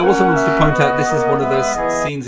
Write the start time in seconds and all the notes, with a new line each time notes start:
0.00 A#3 C#4 F#4 F#5
0.35 E5
0.69 B3 D#5
1.08 A#3
1.40 G#3 B4 E5
1.74 E3 G#4 D#5